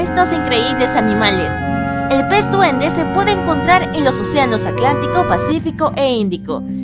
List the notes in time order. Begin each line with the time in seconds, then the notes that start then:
0.00 C4 D#4 G#4 F#5
1.59 C#4 F5
2.36 F#3 A#4 F#5
3.96 F#4 C#5
4.73 B3 B4 D5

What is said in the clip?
estos increíbles animales. El pez duende se puede encontrar en los océanos Atlántico, Pacífico e Índico.